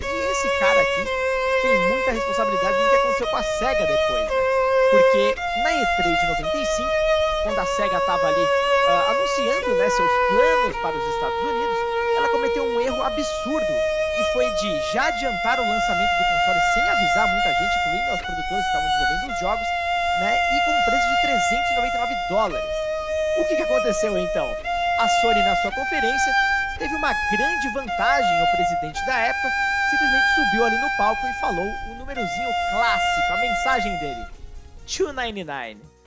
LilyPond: \new Staff \with { instrumentName = "violin" } { \time 4/4 \tempo 4 = 56 cis''4 c''4 cis''4 dis''4 | c''4 f''4 dis''4 cis''4~ | cis''4 b'4 ais'2 | dis''2 f''2~ |
f''4 fis''4 f''2~ | f''4 dis''2 f''4 | g''4 gis''4 f''4 g''4~ | g''2 f''2 | }